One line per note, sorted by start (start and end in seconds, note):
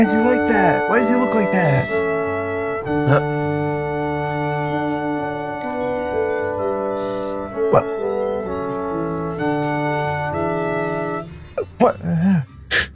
0.00 1.87 D4
0.00 0.94 D4
0.00 0.94 A4
0.00 0.96 F#5
0.94 1.88 G3
0.94 1.88 B4
0.94 2.83 E5
1.87 2.81 A3
1.87 2.80 C#4
1.87 5.63 A4
2.85 4.70 D3
2.85 7.51 D4
2.85 6.57 F#5
4.70 5.17 D4
5.17 5.62 C#4
5.62 6.09 B3
5.62 7.51 B4
6.11 6.58 A3
6.57 7.52 G3
6.57 9.38 E5
7.51 7.97 A3
7.51 7.97 C#4
7.51 10.30 A4
7.97 8.43 G3
7.97 8.44 B3
8.43 8.90 F#3
8.43 9.37 C#4
8.90 9.37 E3
9.37 10.31 D3
9.37 11.24 D4
9.37 10.32 F#5
10.30 11.25 E3
10.30 11.24 G#4
10.30 11.27 E5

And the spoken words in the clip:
is he like that? Why does he look like that? Uh, What? What? Uh,